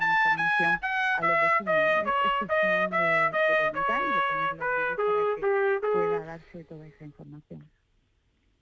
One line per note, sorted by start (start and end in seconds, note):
0.00 0.37 A5
0.37 0.78 G#5
0.81 1.21 F#5
1.21 1.63 E5
1.66 2.05 D#5
2.05 2.46 C#5
2.48 2.90 D#5
2.91 3.32 E5
3.32 3.73 D#5
3.74 4.57 C#5
4.60 4.97 B4
4.97 5.39 G#4
5.42 5.82 G4
5.82 6.24 G#4